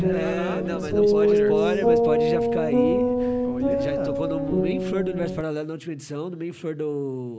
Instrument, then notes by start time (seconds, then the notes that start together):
tuba
0.00 F#3
0.91 G#3
1.81 A#3
2.71 B3
3.60 C#4
4.50 F#3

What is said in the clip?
É, Caralho, não, mas não pode spoilers. spoiler, mas pode já ficar aí. Olha. Já tocou no main floor do Universo Paralelo na última edição, no main floor do